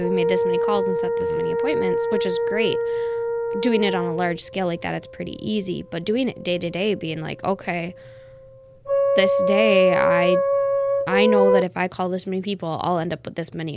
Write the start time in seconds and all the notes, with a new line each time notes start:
0.00 A#4
4.42 C5
8.86 C#5
11.09 B4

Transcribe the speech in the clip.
We made this many calls and set this Mm-hmm. many appointments, which is great. Doing it on a large scale like that, it's pretty easy. But doing it day to day, being like, okay, this day I I know that if I call this many people, I'll end up with this many